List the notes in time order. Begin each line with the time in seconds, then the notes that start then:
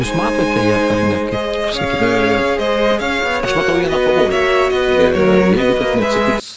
0.00 G#3 D#4 C5 G#5
1.31 G#4 D#5
1.72 C#4 C#5 F5
2.58 G#3 C5 D#5
2.99 C#4 C#5 F5
3.22 B3
3.42 A#3 F#4 F#5
3.88 B3 B4 D#5
4.27 A#3 C#5 E5
4.69 B3 B4 D#5
5.13 F#3 A#4 C#5
5.56 B3 B4 D#5
5.77 A#3
5.97 G#3 G#4 E5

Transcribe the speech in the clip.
Jūs matote ją ar ne, kaip sakykite? E, aš matau vieną pavojų. Jeigu taip neatsitiks,